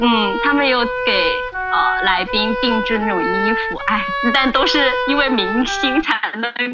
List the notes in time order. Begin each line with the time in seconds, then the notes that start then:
0.00 A#4
0.77 B4
1.52 F#4
2.26 B4
3.00 A4
3.78 C#5
4.54 B4
5.26 A4
5.66 G4